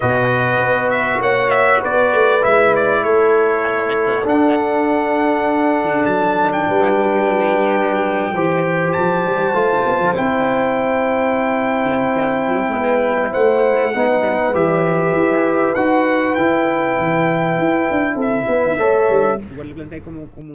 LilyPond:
<<
  \new Staff \with { instrumentName = "trumpet" } { \time 4/4 \tempo 4 = 99 dis''4. e''8 fis''8 e''8 d''4 | e''8 d''8 cis''2 fis''4~ | fis''2 a''8. g''4~ g''16~ | g''2~ g''8. a''4~ a''16~ |
a''8. g''2.~ g''16~ | g''2 fis''2 | e''2 fis''4 g''4~ | g''2 e''2 | }
  \new Staff \with { instrumentName = "horn" } { \time 4/4 b'2 cis''4 b'4~ | b'4 a'2.~ | a'2. b'4~ | b'4.~ b'16 c''2~ c''16~ |
c''1~ | c''4 b'4 c''4 b'4~ | b'1~ | b'2 a'8 b'8 cis''4 | }
  \new Staff \with { instrumentName = "trombone" } { \time 4/4 fis'1 | e'2. d'4~ | d'1~ | d'4.~ d'16 g'2 f'16~ |
f'8. e'2.~ e'16~ | e'2. dis'4 | g'2 fis'4 e'4~ | e'2. a'4 | }
  \new Staff \with { instrumentName = "tuba" } { \time 4/4 b,4 b4 ais4 b8 a8 | gis4 a2 d'4~ | d'2 fis4 g4~ | g4.~ g16 e4 f8 g8 a16~ |
a16 b16 f16 c'2.~ c'16~ | c'4 b4 a4 b4 | e4 e'4 dis'4 e'4 | e4 e'8 d'8 c'8 b8 a8 g8 | }
>>